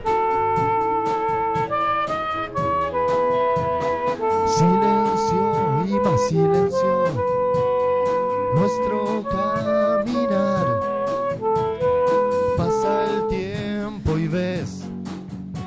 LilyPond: \new Staff \with { instrumentName = "saxophone" } { \time 4/4 \tempo 4 = 143 a'1 | d''4 dis''4 cis''4 b'4~ | b'2 a'2~ | a'2 b'4 g'4 |
c''4 b'2.~ | b'2 cis''4 d''4 | cis''2. a'4 | b'2 a'2 | }